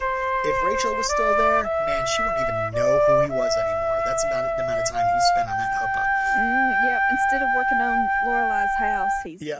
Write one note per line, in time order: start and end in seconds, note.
0.00 1.08 C5
1.08 1.62 D5
1.63 2.72 E5
2.72 3.27 D5
3.28 4.92 E5
4.92 5.45 F5
5.45 9.26 G5